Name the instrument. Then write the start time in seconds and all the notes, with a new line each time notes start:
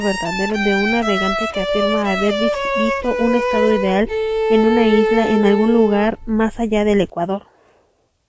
violin
0.00 A#5
0.25 A5
0.53 G5
1.02 E5
1.54 D5
2.04 E5
2.29 D5
2.54 C#5
3.02 B4
4.08 A4